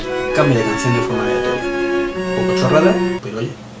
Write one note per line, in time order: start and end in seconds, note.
0.00 0.28 E4
0.00 0.53 F#4
0.00 0.55 B4
0.07 0.30 F#5
0.30 0.56 D#4
0.30 0.54 G#5
0.54 1.10 C#4
0.54 0.80 E4
0.54 1.08 C#5
0.54 1.07 A5
0.80 1.59 F#4
1.09 1.60 B3
1.09 1.62 D#5
1.09 2.15 G#5
1.59 2.13 C#4
1.59 2.12 F4
1.59 3.19 C#5
2.12 3.19 F#3
2.12 2.65 F#4
2.12 3.19 A#5
2.66 3.19 F4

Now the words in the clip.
cambia de canción de forma aleatoria. Poco chorrada, pero oye,